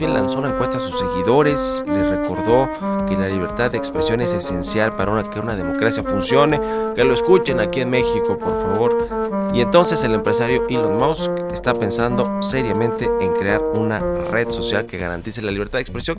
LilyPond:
\new Staff \with { instrumentName = "bassoon" } { \time 4/4 \tempo 4 = 129 c4 c'4 b4 c'4 | d'4 dis'4 g4 gis4 | cis8 dis8 f8 cis8 gis2 | cis'4 c'8 ais8 a4 ais4 |
f4 ais4 a4 ais8 a8 | g4 a4 ais4 dis4 | f4 ais,4 g4 a4 | ais4 dis4 f4 ais,4 | }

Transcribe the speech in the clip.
bien lanzó una encuesta a sus seguidores, les recordó que la libertad de expresión es esencial para que una democracia funcione, que lo escuchen aquí en México, por favor. Y entonces el empresario Elon Musk está pensando seriamente en crear una red social que garantice la libertad de expresión,